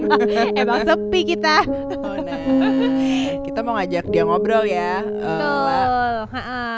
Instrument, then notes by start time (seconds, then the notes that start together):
tuba
0.00 G#3
1.65 C#4
2.44 C4
3.23 C#4
4.07 G#3